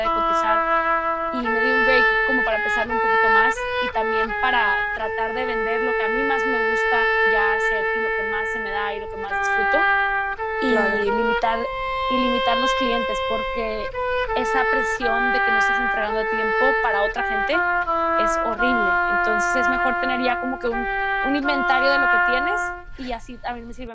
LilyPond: \new Staff \with { instrumentName = "oboe" } { \time 4/4 \tempo 4 = 84 e'2 a'4. gis'8 | a'4 b'8 a'8 gis'4 a'4~ | a'1~ | a'4 g'4. a'4 ais'8 |
c''2.~ c''8 b'8 | a'4 g'4. a'4. | g'8 f'8 e'4 f'2~ | f'4 g'4 f'2 | }